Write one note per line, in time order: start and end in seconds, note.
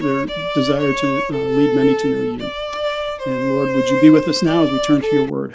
0.00 0.26 C#5
0.28 0.79 D5
0.79 1.31 C#5
1.31 2.37 A4
2.39 3.18 D5
3.18 4.46 C5
4.46 4.98 D5
5.01 5.28 A4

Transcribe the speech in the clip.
their desire to uh, lead many to know you. And Lord, would you be with us now as we turn to your word?